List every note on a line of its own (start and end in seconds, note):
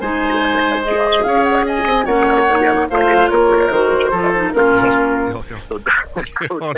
0.00 1.24 G#3
0.00 0.83 D#4
0.00 1.23 C5
0.00 0.82 G#5
0.83 2.05 G#4
0.83 1.23 D#5
1.23 1.85 C#4
1.23 1.65 C#5
1.23 1.44 F5
1.44 1.64 F#5
1.65 2.04 D#5
1.65 2.05 G#5
1.85 2.06 C4
2.04 2.88 A#3
2.04 2.46 C#4
2.04 2.87 C#5
2.04 2.87 F#5
2.48 2.89 D#4
2.89 3.30 A3
2.89 3.72 F4
2.89 3.30 C5
2.89 3.28 F5
3.28 3.69 A#3
3.28 4.11 A#4
3.28 3.69 C#5
3.69 4.10 D#3
3.69 4.13 F#4
3.69 4.51 C5
4.11 4.53 F3
4.11 4.33 F4
4.11 4.52 A4
4.35 4.54 D#4
4.51 5.36 A#3
4.51 5.36 C#4
4.51 5.37 F4
4.51 5.34 A#4